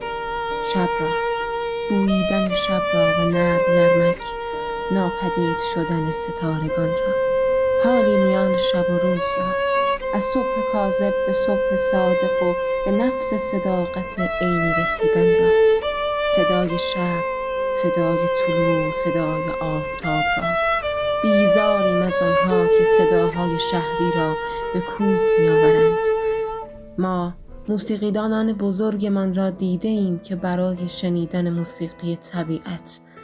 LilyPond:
\new Staff \with { instrumentName = "violin" } { \time 4/4 \tempo 4 = 72 ais'2~ ais'8 dis''8 d''4 | c''4 ais'2. | c''2. cis''4 | c''1~ |
c''4 e''4 a'4 d''4 | c''1 | f''8 e''8 d''4. cis''8 a'4 | ais'2 a'2 | }